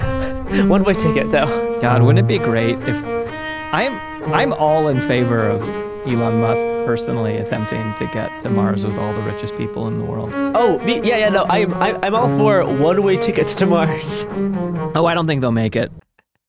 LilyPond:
\new Staff \with { instrumentName = "double bass" } { \time 4/4 \tempo 4 = 128 c'4 g4 a4 ais4 | ais,4 ais8 c'8 d'8 ais8 dis'4~ | dis'4 dis4 dis'8 d'8 c'8 ais8 | gis4 ais2. |
dis'2 g4 gis4~ | gis2 cis'8 b8 ais8 gis8 | fis8 f8 fis4 cis4 gis4 | ais8 gis8 g8 dis8 gis8 g8 f8 dis8 | }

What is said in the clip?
one way ticket though. God, wouldn't it be great if I'm I'm all in favor of Elon Musk personally attempting to get to Mars with all the richest people in the world. Oh, me, yeah, yeah, no, I'm I'm all for one-way tickets to Mars. Oh, I don't think they'll make it.